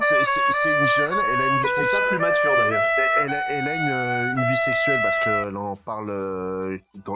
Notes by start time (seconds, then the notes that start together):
0.00 D5
0.26 C#5
0.53 D5
1.10 C#5
1.63 B4
2.18 D5
2.71 E5
3.27 F#5
4.36 E5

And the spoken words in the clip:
c'est c'est c'est une jeune elle a une vie sexuelle ça plus mature d'ailleurs. elle a, elle a une, euh, une vie sexuelle parce qu'elle en parle euh, dans